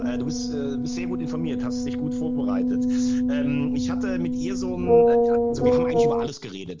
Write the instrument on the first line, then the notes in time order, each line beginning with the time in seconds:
tuba
0.00 B3
4.86 A#3
5.60 B3
5.93 A#3